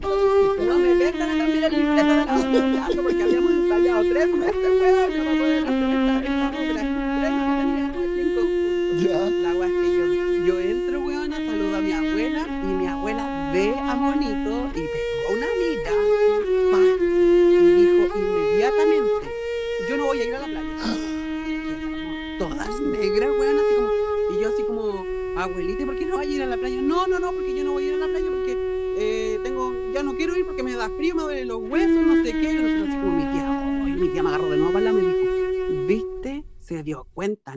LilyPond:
\new Staff \with { instrumentName = "viola" } { \time 4/4 \tempo 4 = 53 g'8 f'8 dis'8 d'8 c'8 f'4. | fis'8 dis'8 c'8 cis'16 dis'16 cis'4 f'4~ | f'2 dis'4 cis'4~ | cis'4 ais'4 gis'8 fis'8 f'4 |
gis'4 ais'4 dis'2 | gis'2 fis'2~ | fis'1 | e'8 dis'8 cis'4 fis'2 | }